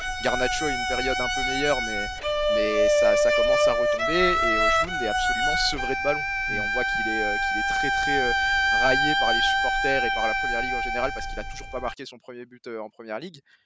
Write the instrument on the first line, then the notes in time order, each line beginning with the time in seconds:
violin
0.00 F#5
2.22 D5
3.98 E5
4.87 F#5
5.77 G5